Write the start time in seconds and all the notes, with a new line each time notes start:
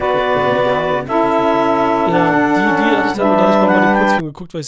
0.00 B3 F#4 B4 D5
1.07 C#4 E4 A4 E5
2.10 D4 F#5
2.61 C#4
3.13 G3 D4 B4 E5
3.67 F#5
3.93 G5